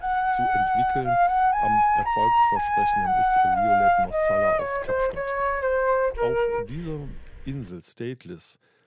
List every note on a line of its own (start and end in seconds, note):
0.00 1.03 F#5
1.04 1.28 F5
1.28 1.52 F#5
1.52 2.03 G#5
2.04 2.55 A#5
2.55 3.05 G#5
3.05 3.55 F#5
3.55 4.06 F5
4.10 4.59 D#5
4.59 4.84 C#5
4.86 5.12 C5
5.14 5.61 C#5
5.61 6.13 C5
6.16 6.67 A#4